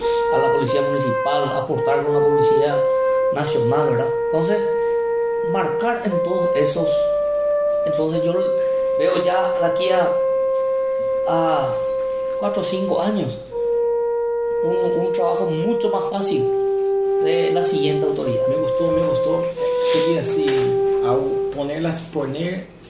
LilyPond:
\new Staff \with { instrumentName = "horn" } { \time 4/4 \tempo 4 = 89 ais'4 c''4. ais'8 a'4 | c''4 ais'2.~ | ais'4 c''4 d''2 | c''1~ |
c''1 | ais'1 | g'2. c''4~ | c''4 b'4 g'2 | }